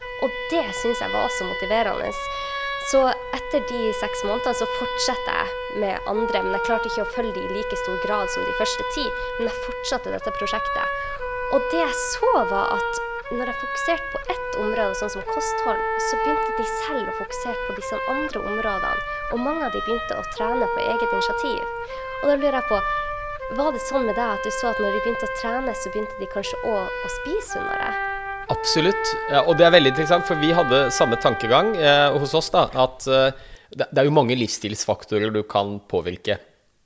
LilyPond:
\new Staff \with { instrumentName = "oboe" } { \time 4/4 \tempo 4 = 59 b'2 cis''4 b'4~ | b'2 ais'4 b'4~ | b'2 cis''4 b'4 | ais'4 cis''4 b'4 a'4~ |
a'4 b'8 c''8 d''4 dis''4 | ais'4. c''8 d''4 c''4~ | c''2 b'4 g'4 | a'4 g'2. | }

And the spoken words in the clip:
Og det syns jeg var så motiverende. Så etter de seks månedene så fortsetter jeg med andre, men jeg klarte ikke å følge de i like stor grad som de første ti. Men jeg fortsatte dette prosjektet. Og det jeg så, var at når jeg fokuserte på ett område, sånn som kosthold, så begynte de selv å fokusere på disse andre områdene. Og mange av de begynte å trene på eget initiativ. Og da lurer jeg på, var det sånn med deg at du så at når de begynte å trene, så begynte de kanskje òg å spise sunnere? Absolutt. Ja, og det er veldig interessant, for vi hadde samme tankegang eh, hos oss. da, At eh, det, er jo mange livsstilsfaktorer du kan påvirke.